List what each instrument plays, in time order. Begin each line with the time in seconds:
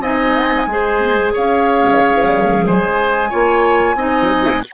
0.00 bassoon C4, clarinet D#4, oboe D#5, flute G#5
0.66 bassoon G#3, clarinet G#4
0.72 oboe C5
1.33 bassoon C#4, oboe C#5, flute F5
2.65 bassoon G#3, oboe C5, flute G#5
3.29 bassoon A#3, clarinet F4, oboe C#5
3.94 bassoon C4, clarinet D#4, oboe D#5